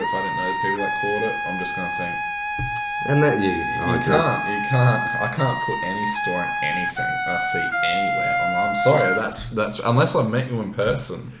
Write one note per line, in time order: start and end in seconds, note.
0.00 0.77 A#5
0.77 5.38 G#5
5.38 6.14 A#5
6.14 6.91 G#5
6.95 7.71 F#5
7.71 9.25 F5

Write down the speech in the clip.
it, if I didn't know the people that caught it, I'm just going to think, and that you, You can't. You can't. I can't put any store in anything I see anywhere online. I'm sorry. That's that's unless I met you in person.